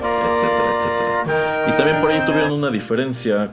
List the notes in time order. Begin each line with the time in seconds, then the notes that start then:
0.00 A#3 F4 D5 A#5
1.25 D#3 D#4 A#4 G5
1.68 D#4
1.90 D4
2.09 C4 C5
2.29 G#5